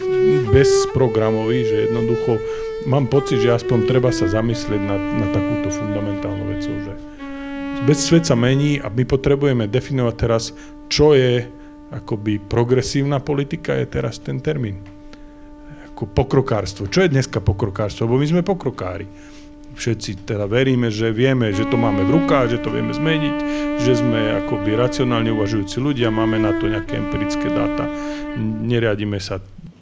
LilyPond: \new Staff \with { instrumentName = "viola" } { \time 4/4 \tempo 4 = 67 fis'8 g'8 a'2~ a'8 g'8 | fis'8 e'8 d'2. | cis'2 d'2~ | d'1~ |
d'1~ | d'1 | cis'4 d'2.~ | d'4 e'4 d'2 | }